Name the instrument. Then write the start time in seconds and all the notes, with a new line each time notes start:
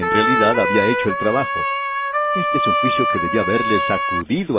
trumpet
0.00 A4
0.53 B4
1.07 C#5
2.12 D5
3.16 C#5